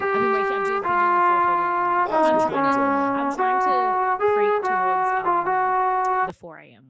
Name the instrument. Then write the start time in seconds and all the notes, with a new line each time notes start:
trombone
0.00 G4
0.83 F4
2.09 D#4
2.53 C#4
3.37 F#4
4.19 G#4
4.62 F#4
5.24 F4
5.45 F#4